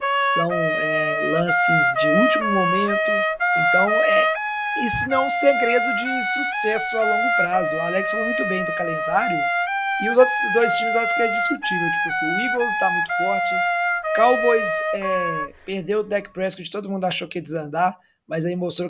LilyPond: \new Staff \with { instrumentName = "trumpet" } { \time 4/4 \tempo 4 = 124 cis''4 dis''2 f''4 | dis''4 cis''4 dis''4 f''4 | dis''4 gis''4. f''4.~ | f''8 fis''4 gis''8 fis''8 f''4 dis''8~ |
dis''2. f''4 | g''4 gis''4 f''2 | gis''4 fis''4 gis''4 f''4~ | f''4 dis''2 cis''4 | }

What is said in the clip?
São é, lances de último momento. Então, é, isso não é um segredo de sucesso a longo prazo. O Alex falou muito bem do calendário. E os outros dois times eu acho que é discutível. Tipo assim, o Eagles está muito forte. Cowboys é, perdeu o Dak Prescott, todo mundo achou que ia desandar, mas aí mostrou